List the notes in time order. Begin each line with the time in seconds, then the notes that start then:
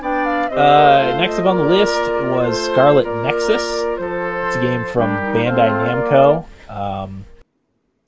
0.00 B3 D4 D5 G5
0.25 F5
0.48 C4 G4 C5 D#5
0.74 A#3
0.96 A3 F4 F5
1.25 D#5
1.44 A#3 A#4 D5
2.40 A3 C5
3.03 A#3 A#4 D5
3.97 F3 A4 C5
4.95 G3 D4 G4 A#4
5.22 D#4
5.44 A3 C4 F4 C5
5.91 A#3 D5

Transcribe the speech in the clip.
uh, next up on the list was Scarlet Nexus. It's a game from Bandai Namco. Um,